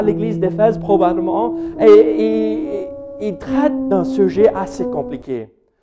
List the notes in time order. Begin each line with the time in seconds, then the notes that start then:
0.00 E3
0.86 E4
1.75 D#4
2.62 C#4
3.46 C4
4.36 C#4
4.77 B3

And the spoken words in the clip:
l'église d'Éphèse probablement et, il traite d'un sujet assez compliqué.